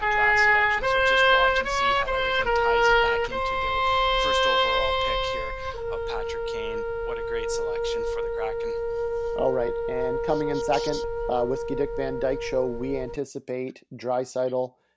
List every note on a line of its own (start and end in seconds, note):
0.00 0.81 G#4
0.81 1.64 C5
1.64 2.05 C#5
2.06 2.45 C5
2.45 3.27 A#4
3.31 5.73 C5
5.73 13.13 A#4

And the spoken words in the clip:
the draft selection. So just watch and see how everything ties back into their first overall pick here of Patrick Kane. What a great selection for the Kraken. All right, and coming in second, uh, Whiskey Dick Van Dyke show. We anticipate Draisaitl